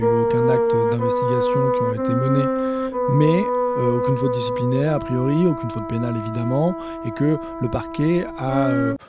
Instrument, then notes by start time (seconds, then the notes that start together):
bassoon
0.00 A#3
0.97 B3
1.95 C4
2.91 B3
4.83 E4
8.46 C#4